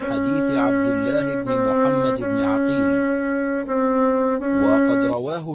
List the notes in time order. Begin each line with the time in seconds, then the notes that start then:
0.00 C#4
1.45 C4
2.19 C#4
3.67 C4
4.39 C#4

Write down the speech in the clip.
حديث عبد الله بن محمد بن عقيل. وقد رواه